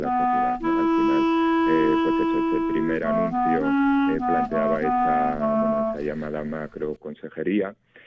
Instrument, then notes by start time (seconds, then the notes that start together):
clarinet
0.00 B3
0.60 E4
2.99 A3
3.29 B3
3.58 C#4
4.17 B3
4.49 A3
4.79 B3
5.37 A3